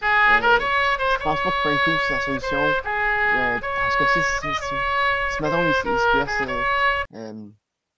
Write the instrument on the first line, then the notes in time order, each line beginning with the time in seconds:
oboe
0.01 G#4
0.41 A#4
0.59 C#5
0.98 C5
1.19 C#5
2.41 C5
2.84 G#4
3.62 C#5
4.41 D#5
4.61 C#5
5.44 C5
5.84 A#4
6.26 G#4
6.47 C#5